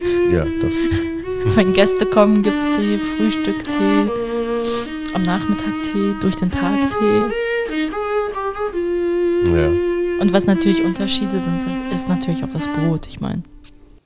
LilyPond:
\new Staff \with { instrumentName = "viola" } { \time 4/4 \tempo 4 = 148 f'4 e'2 fis'4~ | fis'2 d'4 dis'4~ | dis'4 d'4 ais2 | dis'1 |
cis'4 gis'4 ais'4 dis'8 gis'8~ | gis'8 g'8 gis'8 f'2~ f'8~ | f'2 e'4 c'4~ | c'2. d'4 | }